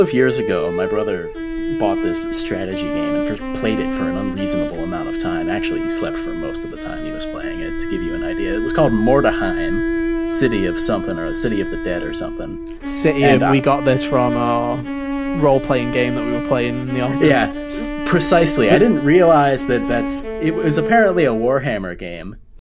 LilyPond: \new Staff \with { instrumentName = "viola" } { \time 4/4 \tempo 4 = 89 a'2 e'2 | d'4 c'4. d'8 e'4~ | e'2 dis'4 e'4~ | e'1~ |
e'2. cis'4 | d'2 cis'4 d'4~ | d'4 cis'4 d'2~ | d'4 cis'4 a2 | }